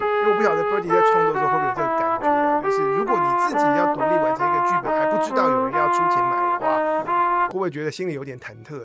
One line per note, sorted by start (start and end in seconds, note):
0.00 0.85 G#4
0.89 1.33 A4
1.34 1.76 F#4
1.76 2.21 E4
2.21 2.63 D4
2.63 3.07 G4
3.07 3.51 F4
3.53 3.97 D4
3.99 4.39 D#4
4.39 4.83 F4
4.86 5.29 D#4
5.29 5.72 C4
5.72 6.60 F4
6.61 7.05 D#4
7.06 7.50 F4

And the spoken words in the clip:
因为我不晓得 Birdy 在创作的时候会不会有这个感觉啊？就是如果你自己要独立完成一个剧本，还不知道有人要出钱买的话。会不会觉得心里有点忐忑？